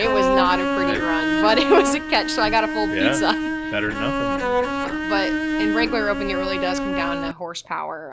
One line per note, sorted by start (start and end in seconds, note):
0.03 0.46 C4
0.46 0.95 C#4
0.98 1.46 D#4
1.46 1.95 C#4
1.95 3.90 D#4
3.93 4.40 C#4
4.40 4.64 B3
4.64 4.88 C#4
4.89 5.86 D#4
5.87 7.31 C#4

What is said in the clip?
It was not a pretty Hey. run, but it was a catch. So I got a full Yeah. pizza. Better than nothing. Mm-hmm. Uh, but in breakaway roping, it really does come down to horsepower.